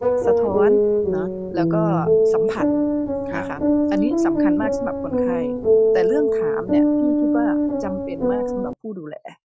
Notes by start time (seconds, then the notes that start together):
0.01 B3
0.23 A#3
0.53 G#3
1.04 F#3
1.54 E3
2.04 A3
2.59 D4
3.06 C#4
3.60 D4
4.10 E4
4.34 D4
4.61 C#4
5.10 B3
5.63 A3
6.68 D4
7.68 C#4
8.21 B3